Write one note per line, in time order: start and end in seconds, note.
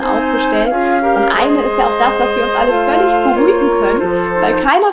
0.00 0.68 C4
0.00 0.69 D#4
0.00 0.67 C5
0.00 0.65 G#5
0.65 1.33 C#4
0.65 1.01 F4
0.65 1.02 G#4
0.65 1.31 F5
1.01 1.33 G4
1.01 1.34 A#4
1.33 2.65 G#3
1.33 2.66 G#4
1.33 3.66 C5
1.33 2.68 D#5
2.65 3.32 A3
2.65 4.34 F4
2.65 3.36 F5
3.35 4.01 A#3
3.35 3.98 C#5
3.66 3.99 A#4
3.98 4.68 F3
3.98 4.66 A4
3.98 4.65 C5
4.34 4.68 D#4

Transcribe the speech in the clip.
aufgestellt. Und eine ist ja auch das, dass wir uns alle völlig beruhigen können, weil keiner